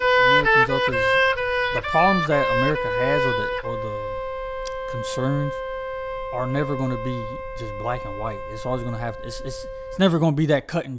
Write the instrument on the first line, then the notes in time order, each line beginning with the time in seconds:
oboe
0.00 B4
0.44 A4
0.68 B4
0.91 C5
1.36 B4
1.83 D5
2.30 C5
2.73 B4
3.62 C5